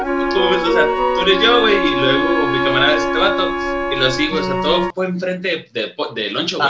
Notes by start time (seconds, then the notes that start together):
0.00 C#4 F4 C#5 G#5
0.35 B3
0.64 A#3 F#4 A#5
0.95 B3
1.24 C#4 F4
1.31 G#5
4.30 F#3 F#4 A#5
4.65 F4